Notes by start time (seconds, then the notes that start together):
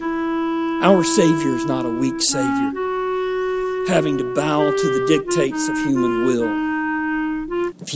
0.00 E4
2.27 C#4
2.72 F#4
4.56 G4
5.24 F4
5.47 D#4
5.92 F4
6.36 D#4
7.47 F4